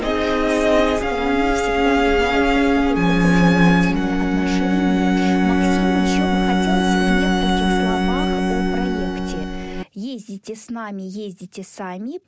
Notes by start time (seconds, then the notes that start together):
0.00 C4 D#4 G#4 D#5
0.99 C#4 F5
2.95 F3 G#5
3.94 F#3 A#4 F#5